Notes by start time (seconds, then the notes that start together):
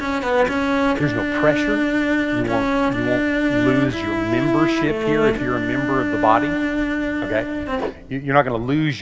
0.00 C#4
0.22 B3
0.48 C#4
0.98 D4
2.47 C#4
2.92 D4
3.91 E4
4.86 A3
5.36 D4
7.67 C4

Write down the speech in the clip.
There's no pressure. You won't, you won't lose your membership here if you're a member of the body, okay? You're not going to lose